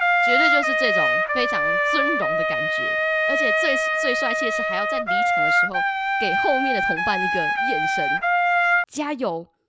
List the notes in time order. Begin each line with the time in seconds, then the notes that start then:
0.00 F5
0.63 D#5
1.28 D5
2.21 D#5
5.06 F5
5.73 G5
6.96 G#5
7.57 G5
8.21 F5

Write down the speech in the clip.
绝对就是这种非常尊荣的感觉。而且最最帅气的是，还要在离场的时候给后面的同伴一个眼神，加油。